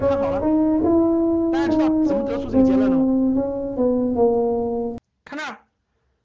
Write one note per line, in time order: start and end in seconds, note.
0.00 0.41 C#4
0.41 0.83 D#4
0.83 1.67 E4
1.67 2.05 D#4
2.05 2.47 C#4
2.53 3.35 C4
3.35 3.77 C#4
3.77 4.15 B3
4.15 4.98 A#3